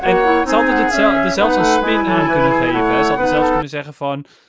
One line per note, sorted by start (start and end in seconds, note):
0.00 0.44 A#3
0.00 0.24 F#4
0.00 0.46 C#5
0.00 0.45 F#5
0.24 0.44 E4
0.44 0.89 C4
0.44 0.89 D#4
0.44 1.36 G#4
0.44 0.69 G#5
0.69 0.90 F#5
0.90 1.36 C#4
0.90 1.38 C#4
0.90 1.36 E5
1.36 1.57 B3
1.36 1.83 D#4
1.36 2.03 B4
1.36 1.81 F#5
1.57 1.80 A3
1.80 2.03 G#3
1.80 3.17 E4
1.80 2.71 G#5
2.05 2.26 F#3
2.05 2.29 A4
2.26 2.71 E3
2.26 2.49 B4
2.49 2.72 G#4
2.71 3.15 A3
2.71 3.18 C#5
2.71 3.61 F#5
3.15 3.60 B3
3.15 3.62 D#4
3.15 3.41 B4
3.41 3.62 A4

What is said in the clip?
En ze hadden het zel- er zelfs een spin aan kunnen geven. Hè. Ze hadden zelfs kunnen zeggen van...